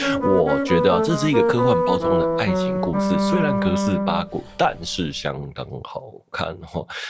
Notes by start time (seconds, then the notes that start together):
0.00 C#4
0.19 B3
0.45 C#4
0.66 B3
0.88 A3
1.07 G#3
1.32 A#3
1.55 B3
1.99 E3
2.45 F#3
2.92 G3